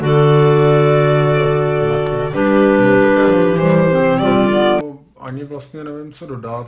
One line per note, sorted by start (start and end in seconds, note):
0.00 2.32 D3
0.00 2.32 F#4
0.00 2.32 A4
0.00 2.34 D5
2.32 3.26 G3
2.32 3.56 D4
2.32 4.18 G4
2.32 3.57 B4
3.27 3.56 F3
3.56 4.18 E3
3.56 3.88 G3
3.56 4.19 C5
3.91 4.50 C4
4.18 4.80 G3
4.18 4.81 F4
4.18 4.81 D5
4.50 4.81 B3